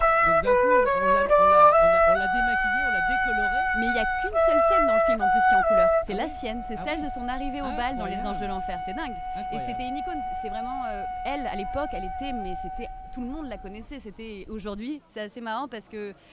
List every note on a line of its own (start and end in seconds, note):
0.00 0.43 E5
0.45 0.85 B4
0.85 1.28 C#5
1.29 1.72 D5
1.72 2.14 E5
2.14 4.30 F#5
4.31 5.17 E5
5.19 5.62 F#5
5.62 6.02 E5
6.02 13.79 F#5